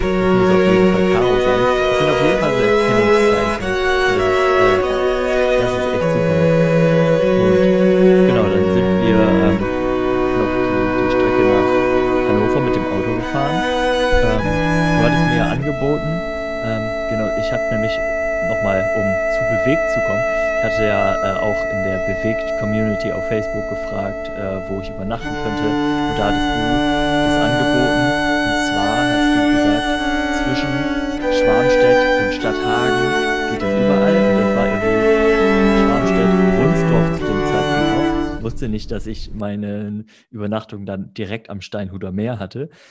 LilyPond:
<<
  \new Staff \with { instrumentName = "violin" } { \time 4/4 \tempo 4 = 50 cis''4 dis''4 e''4 fis''8 e''8 | dis''4 cis''2. | b'2. fis''4 | gis''4 e''2.~ |
e''1~ | e''4 fis''2.~ | fis''2 g''4 fis''4 | e''2. fis''4 | }
  \new Staff \with { instrumentName = "violin" } { \time 4/4 ais'4 b'2 cis''4~ | cis''8 b'2~ b'8 ais'4 | fis'2. b'4~ | b'4 a'2.~ |
a'1~ | a'1~ | a'2 b'4 fis'4 | b'4 a'4 g'4 fis'8 e'8 | }
  \new Staff \with { instrumentName = "viola" } { \time 4/4 fis'2 gis'4 fis'4~ | fis'4 gis'4 fis'4. e'8 | dis'1 | d'4 cis'2.~ |
cis'1~ | cis'4 d'2.~ | d'1~ | d'4 cis'2 d'4 | }
  \new Staff \with { instrumentName = "cello" } { \time 4/4 fis4 b8 ais8 gis4 ais4 | b4 e4 fis4 fis,4 | b,2. b4 | e4 a2.~ |
a1~ | a4 d2. | d'4 cis'4 b4 a4 | g4 a8 g8 fis8 e8 d4 | }
>>